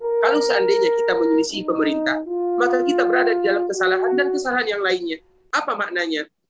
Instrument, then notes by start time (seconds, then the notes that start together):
horn
0.00 A#4
1.53 D#4
2.25 F4
3.73 F#4